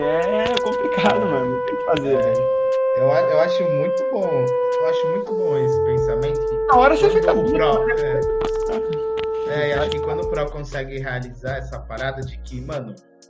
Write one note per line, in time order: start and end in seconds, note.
0.00 2.10 B4
2.11 4.21 C5
4.21 5.26 B4
5.27 10.53 A4